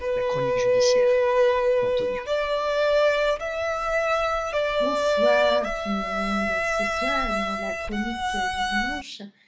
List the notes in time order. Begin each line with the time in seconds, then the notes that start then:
0.00 B4
2.25 D5
3.39 E5
4.52 D5
5.64 E5
7.91 F#5